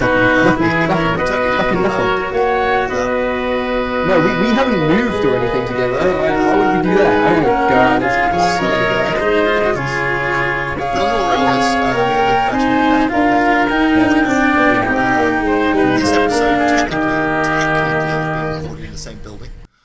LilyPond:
<<
  \new Staff \with { instrumentName = "flute" } { \time 4/4 \tempo 4 = 103 b'4. cis''8 dis''4 cis''4 | fis''4 dis''2.~ | dis''2~ dis''8. fis''4 gis''16~ | gis''8. fis''4 f''4 dis''4~ dis''16~ |
dis''8. cis''4.~ cis''16 f''4.~ | f''8 g''4 gis''4 f''4 g''8~ | g''2.~ g''8 f''8~ | f''4 dis''2. | }
  \new Staff \with { instrumentName = "oboe" } { \time 4/4 fis'4 gis'8 ais'8 b'4 ais'4 | cis''4 b'2.~ | b'2~ b'8. ais'4 b'16~ | b'8. ais'4 gis'8 cis''4. c''16~ |
c''8. gis'4.~ gis'16 cis''4.~ | cis''4. c''4 ais'4.~ | ais'8 d''4 g'4 c''8 b'8 c''8 | ais'8 gis'8 g'2. | }
  \new Staff \with { instrumentName = "cello" } { \time 4/4 dis'4 e'4 fis'2~ | fis'1~ | fis'8. gis'4 fis'2 dis'16~ | dis'8. cis'8 dis'8 f'8 gis'8 ais'4 dis'16~ |
dis'16 f'16 fis'16 f'4.~ f'16 gis'4.~ | gis'8 ais'4 dis'4 f'4 dis'8~ | dis'8 d'4 dis'2~ dis'8 | d'4 ais2. | }
  \new Staff \with { instrumentName = "tuba" } { \time 4/4 b4 e4 b4 fis4 | ais4 b2.~ | b16 ais8 gis8 ais8 b8 cis'8 dis'4 gis16~ | gis8. ais8 c'8 cis'8 f8 fis4 gis16~ |
gis8. cis2 cis'8. c'8~ | c'8 ais4 c'4 d'4 dis'8 | d'8 c'8 b8 c'8 ais8 gis8 g8 gis8 | ais4 dis2. | }
>>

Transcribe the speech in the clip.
happened. Um, nothing, it- it- nothing. We, we totally didn't fucking move nothing. out, did we? We didn't do that. No, we, we haven't moved or anything together. Like, No, why would no. we do that? I don't want to go out with this Why would you want to smelly guy. Jesus. But on all realness, uh, me and Luke have actually moved out. We've got a place together. Yes, It's pretty dope. we have. Um, Mm. This episode technically, technically, is being recorded in the same building.